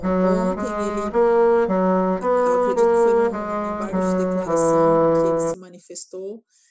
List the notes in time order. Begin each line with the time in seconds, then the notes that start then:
0.03 F#3
0.56 G#3
1.12 A#3
1.67 F#3
2.20 B3
2.75 A#3
3.31 G#3
3.91 F#3
4.44 E3